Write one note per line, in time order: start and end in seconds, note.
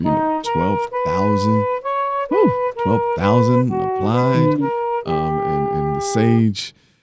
0.03 0.43 D#4
0.43 0.89 A#4
0.91 1.82 B4
1.82 2.28 C#5
2.28 2.74 B4
2.75 3.19 A#4
3.19 3.65 B4
3.65 4.11 F#4
4.12 4.57 B4
4.59 5.03 A#4
5.03 6.41 G4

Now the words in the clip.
You know, twelve thousand whew, 12,000 applied. Mm. Um, and, and the Sage,